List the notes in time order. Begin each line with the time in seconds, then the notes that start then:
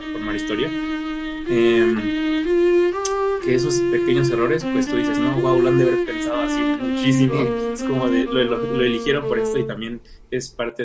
0.00 D#4
1.46 F4
1.97 D#4
2.44 F4
2.92 G4
3.41 F4
4.60 C4
4.86 D4
5.34 F4
6.06 D#4
6.33 D4
6.78 C4
7.28 A#3
7.78 C4
8.25 A#3
9.22 A3